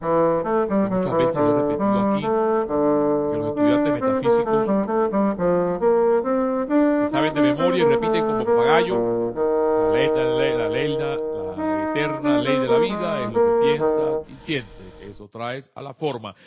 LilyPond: \new Staff \with { instrumentName = "bassoon" } { \time 4/4 \tempo 4 = 135 e4 a8 g8 fis8 e8 d4 | g4 a4 d2 | d'4 c'8 ais8 a8 g8 a8 g8 | f4 ais4 c'4 d'4 |
dis'8 d'8 c'8 ais8 a4 ais4 | ais,4 dis2.~ | dis2 dis'4. d'8 | c'8 ais8 gis4 ais4 dis4 | }